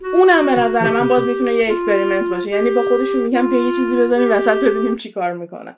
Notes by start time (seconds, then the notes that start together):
0.00 F#4
0.80 G4
1.66 F4
2.48 G4
3.30 F4
4.14 G4